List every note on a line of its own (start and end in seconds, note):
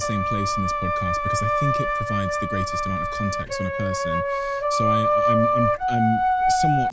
0.00 3.45 D5
3.49 4.61 C#5
4.61 5.76 D5
5.77 6.90 F#5